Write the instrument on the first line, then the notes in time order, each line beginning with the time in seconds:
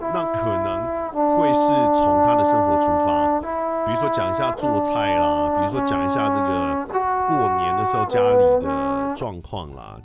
trombone
0.00 E4
1.12 D4
3.42 E4
4.58 D4
5.72 C#4
6.93 F#4
8.08 B3
8.61 C#4